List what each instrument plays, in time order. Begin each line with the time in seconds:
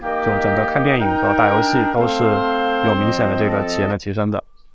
0.00 bassoon D#3, clarinet A#3, oboe G4, flute D#5
0.96 clarinet D#4, bassoon D#4, oboe A#4, flute G5
1.49 clarinet D4
1.94 bassoon A3, clarinet C4, oboe C5, flute F5
2.97 bassoon F3, flute D#5
3.45 oboe A4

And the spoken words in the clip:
就整个看电影和打游戏都是有明显的这个体验的提升的。